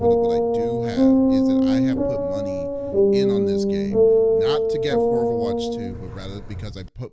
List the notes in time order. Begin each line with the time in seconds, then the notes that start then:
0.00 A#3
0.96 C4
1.96 C#4
2.92 G3
3.92 A3
4.90 A#3